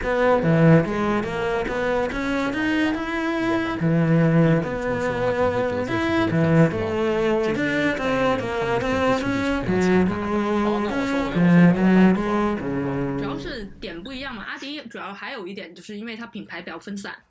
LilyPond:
\new Staff \with { instrumentName = "cello" } { \time 4/4 \tempo 4 = 143 b4 e4 gis4 ais4 | b4 cis'4 dis'4 e'4~ | e'4 e2 b4~ | b2 e'4 e4 |
a2 d'4 c'4 | ais4 c'4 cis'4 fis4 | gis2 cis'4 f4 | fis4 gis4 cis2 | }